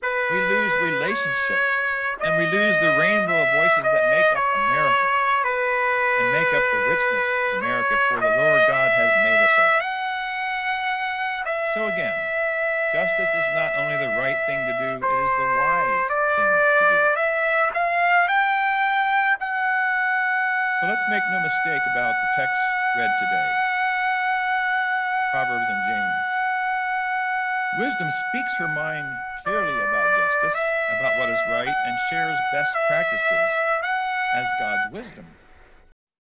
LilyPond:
\new Staff \with { instrumentName = "trumpet" } { \time 4/4 \tempo 4 = 55 b'4 cis''4 dis''4 e''8 dis''8 | cis''4 b'2 cis''8 dis''8 | e''4 fis''4. e''4.~ | e''4.~ e''16 c''4 d''4 e''16~ |
e''16 f''8 g''4 fis''2~ fis''16~ | fis''1~ | fis''2. d''4 | e''4 fis''4 e''4 fis''4 | }